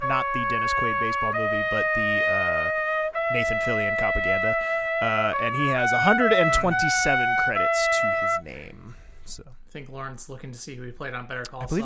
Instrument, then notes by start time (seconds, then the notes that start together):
trumpet
0.00 C#5
1.33 D#5
3.14 E5
5.32 C#5
5.77 F#5
6.19 E5
6.69 F#5
7.54 E5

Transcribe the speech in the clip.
Not the Dennis Quaid baseball movie, but the uh, Nathan Fillion propaganda. Uh, and he has 127 credits to his name. So I think Lauren's looking to see who he played on Better Call I believe